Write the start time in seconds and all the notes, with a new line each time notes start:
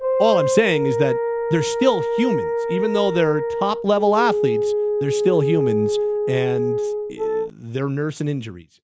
0.00 C5
0.63 A#4
3.93 G#4
7.16 A4